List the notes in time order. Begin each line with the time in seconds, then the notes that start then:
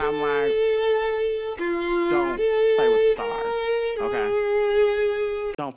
0.00 A4
1.59 F4
2.37 A4
3.17 A#4
3.96 G#4